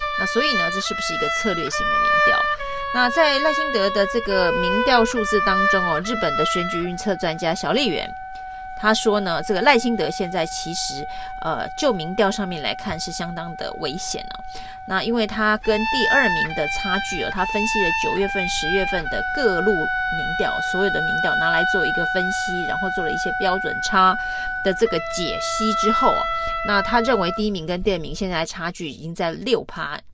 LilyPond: \new Staff \with { instrumentName = "oboe" } { \time 4/4 \tempo 4 = 70 d''4 e''4 d''4 cis''4~ | cis''4 b'4 d''4 e''4 | fis''1~ | fis''1~ |
fis''2~ fis''16 a''4 g''8.~ | g''16 a''4 g''4 fis''4.~ fis''16~ | fis''1~ | fis''4 e''2. | }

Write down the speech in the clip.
那所以呢，这是不是一个策略性的民调？那在赖清德的这个民调数字当中哦，日本的选举预测专家小笠原。他说呢，这个赖清德现在其实，呃，就民调上面来看是相当的危险呢、那因为他跟第二名的差距哦，他分析了九月份、十月份的各路民调，所有的民调拿来做一个分析，然后做了一些标准差的这个解析之后啊，那他认为第一名跟第二名现在差距已经在六趴